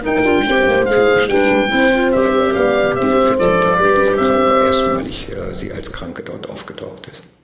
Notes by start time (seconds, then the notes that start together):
0.00 D#4 A#4 G5
0.06 D#4
0.23 D4 F4
0.46 C4 G4 C5
0.67 A#3
0.85 G#3 G#4 F5
1.27 G3 D4 B4 G5
1.68 C4 E4 C5
1.93 F4
2.12 G4 E5
2.53 B3 D5 F5
2.95 C4 C5 E5
3.36 F3 A4 D5
3.78 G3 G4 B4
4.16 C4 C5 E5